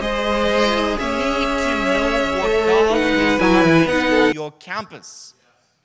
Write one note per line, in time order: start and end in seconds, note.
0.00 0.96 G#3
0.00 2.41 G#4
0.00 0.97 C5
0.00 0.97 D#5
0.97 2.41 C#4
0.97 2.89 C#5
0.97 2.89 E5
2.41 3.13 A3
2.41 2.90 A4
2.89 3.38 D#4
2.89 4.09 B4
2.89 3.39 F#5
3.14 3.38 G#3
3.39 3.63 F#3
3.39 3.87 E4
3.39 3.87 G#5
3.63 3.85 E3
3.85 4.32 B3
3.85 4.32 D#4
3.85 4.32 F#5
4.10 4.32 A4